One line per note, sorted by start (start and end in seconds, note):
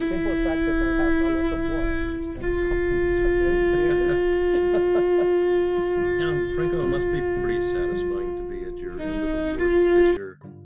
0.00 2.40 E4
2.41 8.98 F4
8.98 9.58 D#4
9.58 10.17 F4